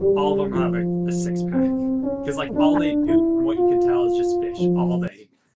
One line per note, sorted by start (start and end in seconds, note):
0.00 0.51 G3
0.53 1.53 F3
1.53 2.02 C4
2.02 2.53 C#4
2.55 3.06 D4
3.07 3.56 E4
3.56 4.58 F4
4.58 5.08 F3